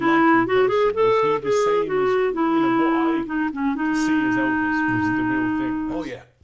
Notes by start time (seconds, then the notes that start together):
0.00 E4
0.47 F#4
0.68 G#4
0.94 A4
1.42 G#4
1.86 F#4
2.33 E4
3.26 D#4
3.52 C#4
3.75 D#4